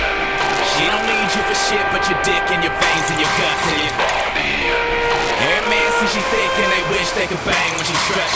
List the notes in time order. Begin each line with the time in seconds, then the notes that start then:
0.00 G4
4.61 A#4
5.36 G#4
5.63 A#4
6.12 C5